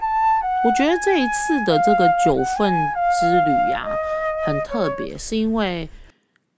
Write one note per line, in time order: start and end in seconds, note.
0.00 0.41 A5
0.41 0.84 F#5
0.86 1.68 G#5
1.68 2.32 F5
2.36 2.56 F#5
2.56 2.94 G#5
2.94 3.79 F5
3.82 4.67 D#5
4.68 5.10 C#5